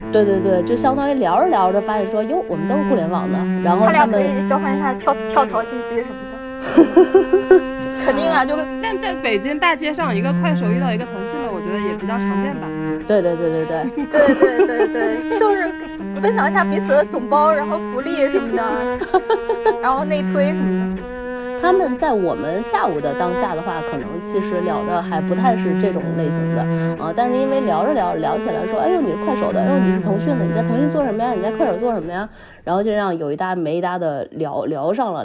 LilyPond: \new Staff \with { instrumentName = "cello" } { \time 4/4 \tempo 4 = 60 a,4 a4. g8 fis4 | g4 a8 ais8 c'2~ | c'2 f4 ais8 gis8 | g8 dis8 ais4 dis'2 |
g4 gis4 cis'8 b8 ais4 | fis4 b4 ais4 b8 ais8 | gis4 fis4 e4 gis4 | a4 gis8 fis8 e4 a4 | }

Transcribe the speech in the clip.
对对对就相当于聊着聊着发现说哟我们都是互联网的然后他俩可以交换一下跳跳槽信息什么的。肯定啊就跟 但在北京大街上一个快手遇到一个腾讯的我觉得也比较常见吧。对对对对。对对对对对就是分享一下彼此的总包然后福利什么的然后内推什么的。他们在我们下午的当下的话，可能其实聊的还不太是这种类型的啊。但是因为聊着聊着聊起来，说，哎呦你是快手的，哎呦你是腾讯的，你在腾讯做什么呀？你在快手做什么呀？然后就这样有一搭没一搭的聊聊上了。